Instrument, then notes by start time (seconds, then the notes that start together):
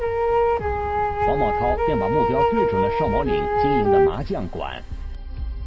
flute
0.00 A#4
0.59 G#4
1.76 A#4
3.25 G#4
3.83 G4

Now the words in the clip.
黄某涛便把目标对准了邵某岭经营的麻将馆。